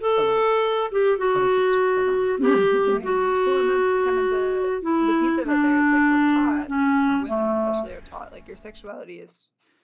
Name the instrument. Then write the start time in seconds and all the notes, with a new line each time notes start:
clarinet
0.00 A4
0.91 G4
1.17 F#4
2.40 G4
3.02 F#4
4.82 E4
5.43 D4
6.66 C#4
7.26 A3